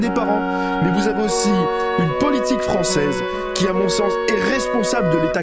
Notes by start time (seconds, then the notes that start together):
0.00 F#3 C#4 A#4 F#5
1.23 A#3 F#4 C#5
2.06 B3 D#5
2.50 B4
2.87 F#3 C#5
3.32 G#3
3.71 A#3 C#5
4.52 B3 D#5
4.93 B4